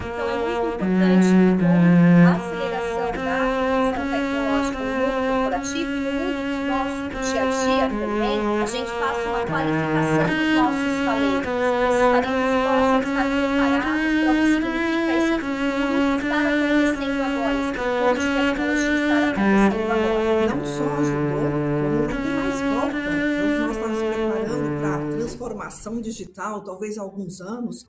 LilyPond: \new Staff \with { instrumentName = "cello" } { \time 4/4 \tempo 4 = 76 ais4 fis4 f4 ais4 | c'4 cis'4 c'4 cis'4~ | cis'4 c'4 gis4 ais4 | dis4 dis'8 cis'4 b4 c'8~ |
c'8 cis'4 dis'4 e'4 cis'8~ | cis'8 d'4 cis'4 b8 cis'8 d'8~ | d'8 g8 a4 d2 | cis'4 d'4 a4 d4 | }